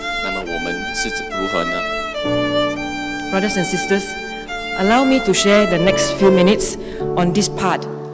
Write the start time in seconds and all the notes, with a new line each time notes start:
0.00 F5
0.45 G5
1.30 E5
2.14 D5
2.76 G5
4.47 F5
5.35 E5
5.75 D5
6.18 C5